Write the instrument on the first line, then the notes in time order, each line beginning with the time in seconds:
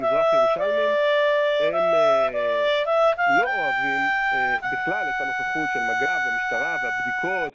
clarinet
0.00 E5
0.58 D5
1.72 E5
2.32 D5
2.85 E5
3.16 F5
3.44 G5
4.61 F#5